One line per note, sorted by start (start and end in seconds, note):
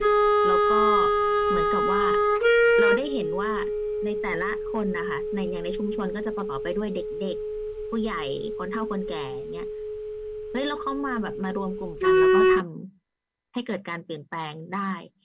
0.00 2.40 G#4
2.40 2.99 A#4
2.99 11.99 G#4
12.00 12.60 F#4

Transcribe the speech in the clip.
แล้วก็เหมือนกับว่าเราได้เห็นว่าในแต่ละคนนะคะในอย่างในชุมชนก็จะประกอบไปด้วยเด็กๆ ผู้ใหญ่คนเฒ่าคนแก่เงี้ยเฮ้ยแล้วเขามาแบบมารวมกลุ่มกัน แล้วก็ทำให้เกิดการเปลี่ยนแปลงได้